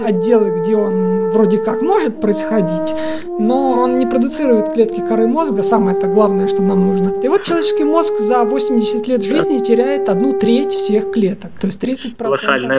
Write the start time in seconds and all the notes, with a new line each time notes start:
0.00 A4
2.14 D#4
3.21 F4
4.26 D#4
4.81 F4
5.38 G4
7.46 G#4
9.14 G4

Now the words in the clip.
отделы, где он вроде как может происходить, но он не продуцирует клетки коры мозга, самое это главное, что нам нужно. И вот человеческий мозг за 80 лет жизни теряет одну треть всех клеток, то есть 30%. Колоссальный